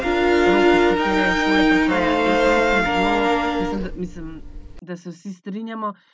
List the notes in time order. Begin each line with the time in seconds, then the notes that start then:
0.00 D4 F4 A#4 F5
0.96 D#4 G5
1.88 A3 C5 F5
2.84 A#3 D4 A#4